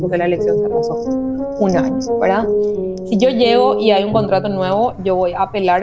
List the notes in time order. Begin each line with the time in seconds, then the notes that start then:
0.00 F#3
0.36 G#3
0.71 A#3
1.04 C4
1.38 C#4
1.72 C4
2.06 A#3
2.41 G#3
2.74 F#3
3.41 G#3
4.11 C#3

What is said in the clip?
porque la elección se atrasó un año, ¿verdad? Si yo llego y hay un contrato nuevo, yo voy a apelar